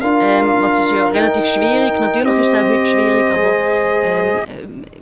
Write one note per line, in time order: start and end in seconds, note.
0.00 1.12 D4
0.00 1.12 F4
0.00 2.22 A#4
0.00 1.11 F5
1.12 2.23 D#4
1.12 2.25 D#4
1.12 2.24 G5
2.22 3.34 C4
2.22 3.34 G4
2.22 4.44 C5
2.22 4.45 D#5
3.34 4.45 G#3
3.34 4.45 G#4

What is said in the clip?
ähm, was ist ja relativ schwierig. Natürlich ist es auch heute schwierig, aber ähm, ähm,